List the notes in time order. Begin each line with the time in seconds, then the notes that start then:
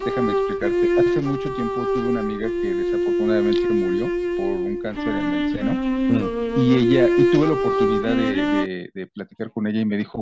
0.00 G4
0.61 F4
1.24 G4
2.43 F4
4.96 D4
5.59 C4
6.20 A#3
6.80 F4
7.41 G4
8.04 C4
8.34 D4